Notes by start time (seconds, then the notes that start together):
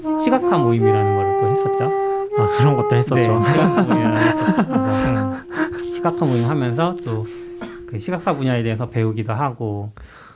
0.00 D#4
0.38 F4
0.77 G4
2.28 G#4
3.07 F4
3.83 D#4
4.64 C4
5.40 F4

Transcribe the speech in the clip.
시각화 모임이라는 거를 또 했었죠. 아 그런 것도 했었죠. 네, 시각화 모임이라는 시각화 모임 하면서 또 그 시각화 분야에 대해서 배우기도 하고